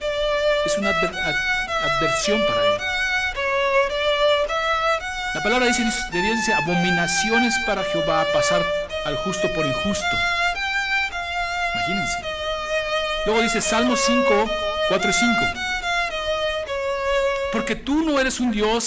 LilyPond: \new Staff \with { instrumentName = "violin" } { \time 4/4 \tempo 4 = 108 d''4. e''8 fis''4 e''4 | d''4 fis''4 cis''4 d''4 | e''4 fis''2 a''4 | g''2 d''2 |
dis''2 f''4 g''4 | f''2 dis''2 | f''8 dis''8 cis''4 dis''4 f''4 | fis''8 f''8 dis''4 cis''2 | }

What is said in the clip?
es una adversión para él. La palabra de Dios dice, abominaciones para Jehová pasar al justo por injusto. Imagínense. Luego dice Salmo 5, 4 y 5. Porque tú no eres un Dios